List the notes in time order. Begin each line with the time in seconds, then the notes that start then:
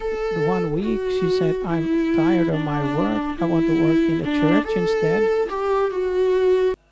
0.00 A4
0.83 F#4
1.69 E4
2.52 D4
3.38 E4
4.24 D4
4.64 A4
5.49 G4
5.90 F#4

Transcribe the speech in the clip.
The one week she said, "I'm tired of my work. I want to work in the church instead."